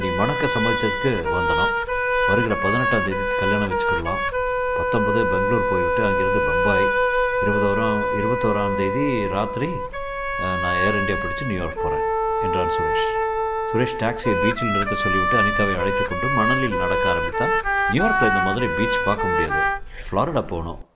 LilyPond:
\new Staff \with { instrumentName = "oboe" } { \time 4/4 \tempo 4 = 97 b'2 ais'4 b'4 | cis''4 b'4 ais'8 cis''8 b'4~ | b'1~ | b'1 |
cis''2. a'4~ | a'2. b'8 e''8 | d''4. b'8 cis''4 b'4 | a'8 g'8 fis'4 b'4 a'8 g'8 | }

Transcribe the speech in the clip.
நீ மணக்க சம்மதிச்சதுக்கு வந்தனோம் வருகிற பதினெட்டாம் தேதி கல்யாணம் வச்சுக்கிடலாம் பத்தொன்பது பெங்களூர் போய்விட்டு அங்கிருந்து பம்பாய். இருபதோராம் இருபத்தோராம் தேதி ராத்திரி நான் ஏர் இந்தியா பிடிச்சு நியூயார்க் போகிறேன் என்றான் சுரேஷ். சுரேஷ் டாக்ஸியை பீச்சில் நிறுத்த சொல்லிவிட்டு அனிதாவை அழைத்து கொண்டு மணலில் நடக்க ஆரம்பித்தான். நியூயார்க்கில் இந்த மாதிரி பீச் பார்க்க முடியாது. ஃப்ளாரிடா போகணும்.